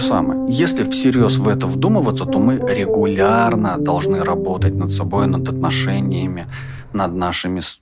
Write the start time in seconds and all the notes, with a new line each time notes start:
0.00 C4
1.18 C3
2.26 C4
2.59 B3
2.85 A3
3.17 G3
3.45 F3
3.72 D3
4.00 G3
4.58 G2
5.16 C3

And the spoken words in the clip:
самое. Если всерьез в это вдумываться, то мы регулярно должны работать над собой, над отношениями, над нашими